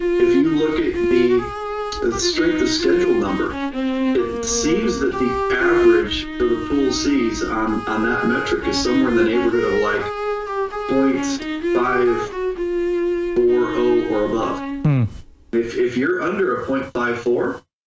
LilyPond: \new Staff \with { instrumentName = "viola" } { \time 4/4 \tempo 4 = 129 f'4 dis'4 f'8. fis'16 gis'4~ | gis'8 g'16 f'16 dis'4 f'4 dis'8 cis'8 | c'4 ais2 g'4 | f'4 dis'2.~ |
dis'8 gis'2 cis'8 dis'8 f'8 | cis'8 ais'4 gis'4 g'8 gis'4 | cis'8 dis'8 f'8 g'8 gis'8 fis'8 f'4~ | f'4 dis'2 cis'4 | }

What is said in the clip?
If you look at the the strength of schedule number, it seems that the average for the pool C's on, on that metric is somewhere in the neighborhood of like 0.540 or above. Hmm. If, if you're under a 0.54,